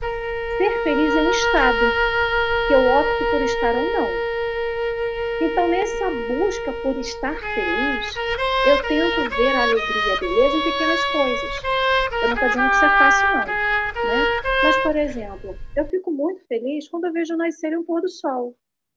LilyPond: \new Staff \with { instrumentName = "oboe" } { \time 4/4 \tempo 4 = 129 ais'1~ | ais'1~ | ais'1~ | ais'1 |
gis'4. ais'8 c''4 ais'4 | cis''4 dis''4 cis''2~ | cis''4 c''4 ais'8 gis'8 g'4~ | g'4 gis'4 ais'4 c''4 | }